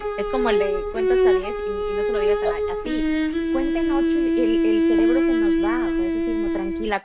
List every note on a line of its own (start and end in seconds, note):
0.00 0.94 G#4
0.94 1.42 F#4
1.43 2.85 G#4
2.85 3.32 D#4
3.32 6.90 E4